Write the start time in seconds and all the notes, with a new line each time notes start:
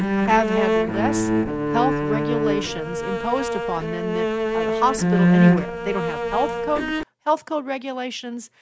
0.00 G3
0.31 A3
0.88 A2
1.46 D3
2.66 A#3
3.81 A3
5.00 F3
5.58 A#3
6.79 D#4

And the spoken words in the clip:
have had less health regulations imposed upon them than a hospital anywhere. They don't have health code health code regulations.